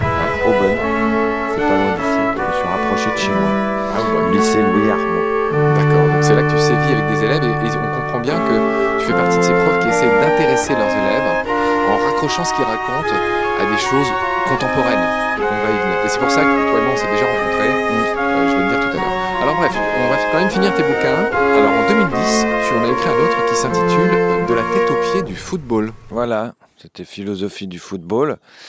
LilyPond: <<
  \new Staff \with { instrumentName = "trumpet" } { \time 4/4 \tempo 4 = 76 e''2 fis''8 e''8 d''4~ | d''4 cis''2 d''4~ | d''2~ d''8 e''4 f''8~ | f''4 g''8 gis''4 ais''4.~ |
ais''8 gis''4 ais''4 gis''4 fis''8~ | fis''8 f''8 dis''2 f''4 | ais''4 gis''4 fis''4 f''4 | dis''4 cis''4 c''4 cis''4 | }
  \new Staff \with { instrumentName = "viola" } { \time 4/4 b'4 a'2 b'4~ | b'4 a'2.~ | a'2~ a'8 g'4 a'8~ | a'8 ais'4 c''4 ais'4 dis''8~ |
dis''4 cis''4. dis''4 c''8~ | c''8 cis''4 c''8 dis''4 cis''4~ | cis''4 c''4 ais'4 gis'8 ais'8 | c''4 ais'4 a'4 ais'4 | }
  \new Staff \with { instrumentName = "trombone" } { \time 4/4 e'8 b8 cis'4 d'8 e'8 fis'4 | e'4. fis'8 g'4 fis'4~ | fis'2~ fis'8 cis'4 c'8~ | c'8 d'4 dis'4 f'4 fis'8~ |
fis'8 gis'4 fis'8 f'8 dis'4 gis'8~ | gis'1 | fis'8 f'8 dis'4 cis'8 dis'8 f'4 | fis'8 f'2.~ f'8 | }
  \new Staff \with { instrumentName = "double bass" } { \time 4/4 gis4 a4 d'8 cis'8 b8 a8 | g4 a2 d4~ | d2~ d8 a4 f8~ | f8 ais4 c'4 d'4 dis'8~ |
dis'8 f'4 fis'4 c'4 gis8~ | gis8 cis'4 gis8 c'4 cis'4 | fis4 gis4 ais8 c'8 cis'4 | a4 ais4 f4 ais4 | }
>>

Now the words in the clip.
à Aubonne. C'est pas loin d'ici. Je me suis rapproché de chez moi. À Aubonne. Lycée Louis Armand. D'accord, donc c'est là que tu sévis avec des élèves et, on comprend bien que tu fais partie de ces profs qui essayent d'intéresser leurs élèves en raccrochant ce qu'ils racontent à des choses contemporaines. On va y venir. Et c'est pour ça que toi et moi, on s'est déjà rencontrés. Mm. Euh, je vais le dire tout à l'heure. Alors bref, on va quand même finir tes bouquins. Alors en 2010, tu en as écrit un autre qui s'intitule euh, De la tête aux pieds du football. Voilà, c'était philosophie du football.